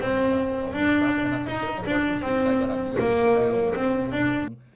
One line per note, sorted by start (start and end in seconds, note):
0.00 0.73 C4
0.73 1.46 D4
1.46 1.83 D#4
1.85 2.21 D4
2.21 2.96 C4
2.99 3.74 A#3
3.74 4.11 C4
4.11 4.48 D4